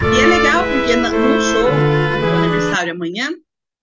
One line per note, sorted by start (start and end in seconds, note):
0.00 0.56 A3
0.00 0.54 F4
0.00 0.53 A4
0.00 0.56 D5
0.53 1.11 G#3
0.53 1.64 E4
0.53 1.08 B4
0.53 1.11 E5
1.09 1.66 A3
1.09 2.18 A4
1.09 1.65 C5
1.64 2.20 D3
1.64 2.19 F4
1.64 2.75 B4
2.18 2.75 E3
2.18 2.48 E4
2.18 2.73 G#4
2.48 2.75 D4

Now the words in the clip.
E é legal porque no show, no aniversário amanhã,